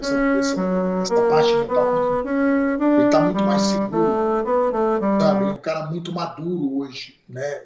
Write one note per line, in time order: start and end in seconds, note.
0.02 0.56 C#4
0.56 1.08 F#3
1.08 1.64 A#3
1.68 2.23 B3
2.24 2.78 C#4
2.78 3.33 D4
3.33 3.89 G3
3.91 4.44 A3
4.44 4.72 B3
4.72 4.99 A3
4.99 5.55 G3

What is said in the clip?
Essa, essa, essa parte mental conta. ele tá muito mais seguro, sabe? Ele é um cara muito maduro hoje, né?